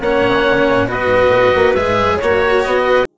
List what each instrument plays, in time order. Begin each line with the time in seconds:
0.00 bassoon A#3, cello C#4, clarinet C#5, oboe F#5
0.87 bassoon B3, cello F#4, clarinet B4, oboe D#5
1.54 bassoon A#3
1.74 bassoon G#3, cello G#4, oboe E5
2.16 bassoon A#3, cello F#4, clarinet C#5, oboe C#5
2.63 bassoon B3, oboe D#5
2.86 clarinet B4